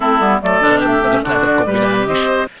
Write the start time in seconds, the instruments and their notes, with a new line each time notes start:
0.00 bassoon A3, clarinet C4, oboe E4, flute A4
0.19 bassoon G3, clarinet B3
0.41 bassoon F#3, clarinet A3, oboe A4, flute D5
0.61 bassoon D3, clarinet D4
0.79 bassoon A3, oboe G4, flute E5
1.04 clarinet C#4
1.22 bassoon D3, clarinet D4, oboe F#4, flute D5
1.65 bassoon G3, clarinet G4, oboe B4
2.05 bassoon C4, oboe C5, flute D#5